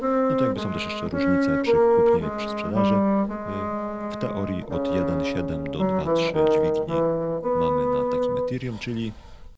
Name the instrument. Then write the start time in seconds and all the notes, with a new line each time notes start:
bassoon
0.00 C4
0.55 G#3
1.11 C#4
1.65 A#3
2.19 G#3
2.73 G3
3.28 G#3
4.69 C#3
5.78 F#3
6.03 E3
6.32 D#3
6.86 E3
7.42 B3